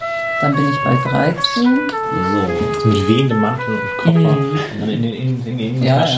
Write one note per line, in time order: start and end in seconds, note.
0.00 0.53 E5
0.53 1.05 C#5
1.05 1.33 B4
1.36 1.63 C#5
1.64 1.92 B4
1.92 2.47 A4
2.47 3.29 G#4
3.29 3.57 A4
3.57 4.13 B4
4.15 4.70 G#4